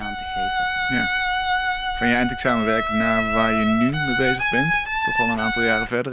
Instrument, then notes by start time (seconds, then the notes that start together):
violin
0.00 F#5
2.44 E5
3.93 F#5
4.39 G#5
4.86 A5
5.37 F#5